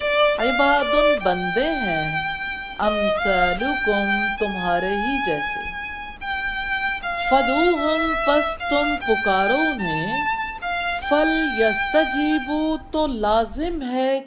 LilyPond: \new Staff \with { instrumentName = "violin" } { \time 4/4 \tempo 4 = 150 d''4 f''4 d''4 g''4~ | g''2. dis''4 | f''4 g''2 gis''4~ | gis''2.~ gis''8 g''8~ |
g''4. f''2 e''8~ | e''4. f''4 g''4.~ | g''8 a''2 f''4 g''8~ | g''1 | }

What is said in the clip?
عباد بندے ہیں، امثالکم تمہارے ہی جیسے۔ فدوہم پس تم پکارو انہیں۔ فل یستجیبو تو لازم ہے